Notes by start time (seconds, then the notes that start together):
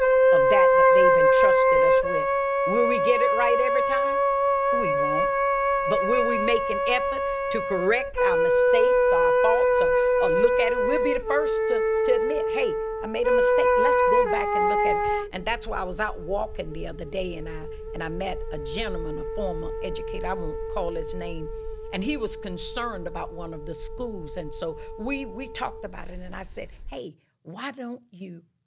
0.00 C5
2.02 C#5
8.15 B4
11.20 A4
13.23 B4
14.25 G#4
15.26 A4